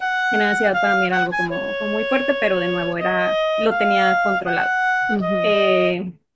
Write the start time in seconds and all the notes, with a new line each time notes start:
0.00 F#5
0.72 F5
1.10 F#5
1.30 G#5
1.49 C#5
2.98 D#5
3.68 F5
4.44 F#5
5.19 D#5